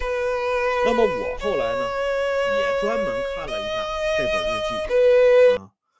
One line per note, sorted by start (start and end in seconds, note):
0.00 1.38 B4
1.40 3.47 C#5
3.47 4.87 D#5
4.89 5.57 B4